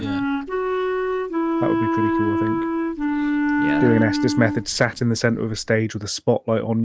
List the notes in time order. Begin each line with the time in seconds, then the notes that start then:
0.00 C#4
0.47 F#4
1.29 E4
2.96 D4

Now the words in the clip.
Yeah, That would be pretty cool, I think. Yeah. Doing an Estes method sat in the centre of a stage with a spotlight on